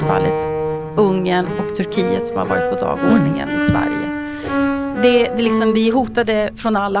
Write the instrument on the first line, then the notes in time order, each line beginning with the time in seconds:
double bass
0.00 D#3
1.47 G#3
1.94 A#3
2.47 B3
2.95 C#4
3.45 D4
4.47 C#4
4.94 B3
5.45 A3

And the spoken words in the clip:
fallet Ungern och Turkiet som har varit på dagordningen mm. i Sverige. Det, det liksom, vi är hotade från alla